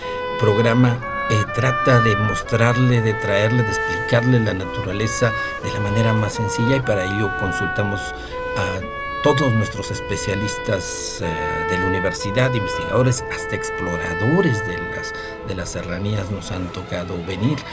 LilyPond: \new Staff \with { instrumentName = "oboe" } { \time 4/4 \tempo 4 = 123 b'2 cis''4 d''4~ | d''4 cis''4 a'2~ | a'4. b'8 cis''4. b'8~ | b'4 ais'4 fis'2~ |
fis'4 b'4 cis''2 | b'2. a'4~ | a'4 b'2 a'4~ | a'1 | }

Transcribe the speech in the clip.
programa eh, trata de mostrarle, de traerle, de explicarle la naturaleza de la manera más sencilla y para ello consultamos a todos nuestros especialistas eh, de la universidad, investigadores, hasta exploradores de las, de las serranías nos han tocado venir,